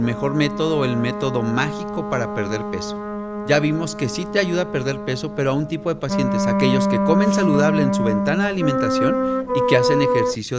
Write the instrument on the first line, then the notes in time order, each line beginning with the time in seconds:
bassoon
0.00 G#3
6.08 G3
8.58 C4
9.46 B3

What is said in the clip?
mejor método, el método mágico para perder peso. Ya vimos que sí te ayuda a perder peso, pero a un tipo de pacientes, aquellos que comen saludable en su ventana de alimentación y que hacen ejercicio